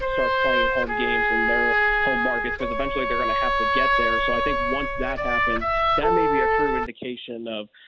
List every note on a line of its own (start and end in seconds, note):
0.00 0.86 C5
0.87 2.59 G#4
2.59 5.16 C#5
5.16 5.59 D5
5.60 6.01 E5
6.01 6.86 A4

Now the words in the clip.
start playing home games in their home markets because eventually they're going to have to get there. So I think once that happens, that may be a true indication of